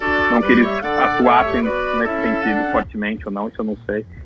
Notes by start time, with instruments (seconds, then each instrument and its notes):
0.00 bassoon D4, clarinet F#4, oboe A4, flute D5
0.41 bassoon G3, clarinet G4, oboe B4
0.61 oboe C#5, flute E5
0.81 bassoon D3, clarinet A4, oboe D5, flute F#5
1.22 bassoon A3, oboe C#5, flute E5
1.44 clarinet G4
1.60 bassoon B3, clarinet F#4, oboe B4, flute D5
2.03 bassoon C#4, clarinet E4, oboe A4, flute E5
2.42 clarinet D4, bassoon D4, flute F#5
2.66 clarinet C#4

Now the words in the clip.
Não que eles atuassem nesse sentido fortemente ou não, isso eu não sei.